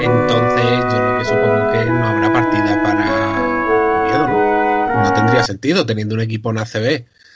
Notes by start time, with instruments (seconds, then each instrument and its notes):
0.00 tuba B3, saxophone F#4, trumpet B4, flute D5
0.61 flute D#5
1.22 tuba G#3, saxophone B3, flute E5
1.83 saxophone E4, tuba E4, flute G#5
2.43 tuba D#4
3.06 tuba C#4, trumpet C#5
3.35 tuba B3
3.65 tuba A3, flute F#5
4.26 tuba G#3, saxophone D#4, trumpet B4
4.86 tuba A#3, saxophone C#4, trumpet A#4